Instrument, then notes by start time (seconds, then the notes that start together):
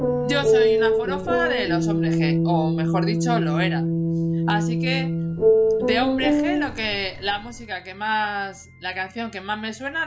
tuba
0.00 B3
0.43 A3
1.04 F#3
1.28 B3
1.65 E3
5.39 A3
5.81 B3
5.99 C4
6.22 D4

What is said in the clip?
yo soy una forofa de los hombres G o mejor dicho lo era así que de hombre G, lo que la música que más, la canción que más me suena,